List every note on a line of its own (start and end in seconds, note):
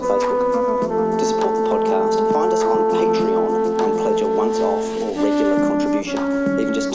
0.00 0.88 B3
0.88 5.13 A3
5.14 6.04 D4
6.05 6.93 C#4